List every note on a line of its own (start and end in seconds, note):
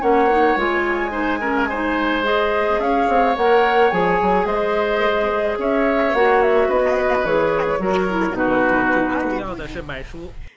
0.00 0.56 A#3
0.00 0.28 C#4
0.00 1.11 C#5
0.00 0.57 F#5
0.30 0.57 D#4
0.56 2.78 G#3
0.56 1.10 F4
0.56 2.25 G#5
1.10 1.38 D#4
1.10 1.39 C5
1.40 1.69 C#4
1.40 1.68 A#4
1.69 2.23 D#4
1.69 2.80 C5
2.23 3.34 G#4
2.23 2.80 D#5
2.78 3.06 C#4
2.78 4.47 C#5
2.78 3.35 F5
3.08 3.36 C4
3.36 3.92 A#3
3.36 3.91 A#4
3.36 3.90 F#5
3.90 4.19 F3
3.90 6.14 G#4
3.90 4.45 G#5
4.21 4.45 F#3
4.45 5.56 G#3
4.45 5.58 C5
4.45 5.56 D#5
5.58 6.13 C#4
5.58 6.67 C#5
5.58 6.14 E5
6.13 6.69 A#3
6.13 7.26 F#4
6.13 6.42 F#5
6.42 6.69 E5
6.67 7.24 B3
6.67 7.79 B4
6.67 7.25 D#5
7.24 7.78 E3
7.24 7.79 G#4
7.24 8.36 C#5
7.78 8.32 F#3
7.78 8.06 F#4
7.78 8.37 A#4
8.09 8.31 E4
8.31 9.43 B2
8.31 9.43 D#4
8.31 9.48 F#4
8.31 9.47 B4